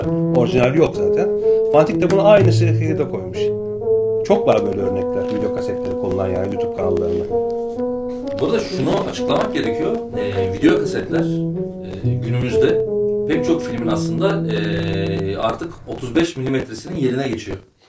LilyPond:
\new Staff \with { instrumentName = "tuba" } { \time 4/4 \tempo 4 = 126 e4 fis4 gis4 a4 | e4 a,4 fis4 gis4 | a4 ais4 b2~ | b4.~ b16 ais8 gis4 ais8.~ |
ais16 b4 cis'4 fis4 b8.~ | b16 ais4 b8 ais8 gis8 fis8 e8.~ | e16 fis4 b,4 a8. gis4 | b4 e2. | }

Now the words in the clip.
Evet. Orijinal yok zaten. Fanatik de bunu aynı şekilde koymuş. Çok var böyle örnekler. Video kasetleri konulan yani YouTube kanallarına. Burada şunu açıklamak gerekiyor. Ee, video kasetler e, günümüzde pek çok filmin aslında e, artık 35 milimetresinin yerine geçiyor.